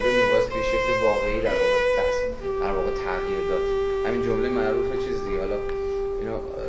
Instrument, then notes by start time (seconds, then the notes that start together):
viola
0.00 B4
0.50 C5
1.45 B4
2.40 G4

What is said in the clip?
رو میباید به شکل واقعی در واقع دست در واقع تغییر داد. همین جمله معروف چیز دیگه. حالا اینو